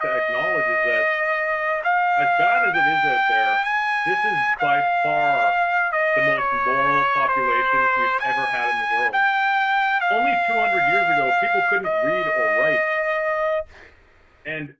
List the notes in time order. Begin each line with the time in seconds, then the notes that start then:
0.00 D#5
1.83 F5
2.74 G5
3.64 G#5
4.59 F5
5.92 D#5
6.38 C#5
7.28 C5
8.19 G#5
9.12 G5
10.00 F5
11.83 D#5